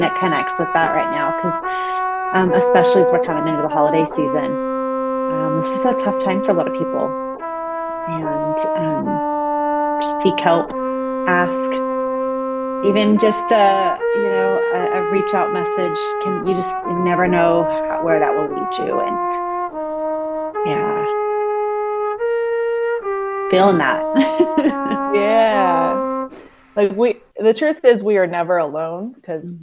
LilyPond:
\new Staff \with { instrumentName = "trombone" } { \time 4/4 \tempo 4 = 73 fis'4 e'4 fis'4 b4 | e'8 d'8 c'2.~ | c'4 e'4 dis'4 d'4~ | d'4 c'2. |
f'4 ais'4 gis'2 | fis'8 f'8 dis'4 gis'8 fis'8 f'4 | dis'4 gis'2 ais'4 | g'4 dis'4 cis'4 c'4 | }